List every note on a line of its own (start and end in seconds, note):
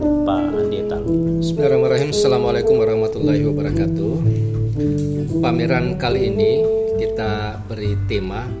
0.00 0.50 D4
0.50 1.03 G#3
1.05 1.56 E3
1.56 2.09 A3
2.11 2.62 G#3
2.62 3.15 A3
3.20 3.72 D3
3.72 4.22 E3
4.22 4.75 A2
4.75 5.28 D3
5.29 5.82 E3
5.82 6.09 F#3
6.09 6.35 G3
6.35 7.41 A3